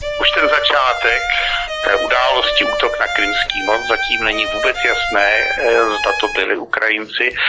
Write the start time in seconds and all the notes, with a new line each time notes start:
0.01 D5
0.85 F5
1.67 D#5
2.09 D5
3.04 F5
3.49 G5
4.31 D#5
4.74 F5
5.18 G5
5.58 G#5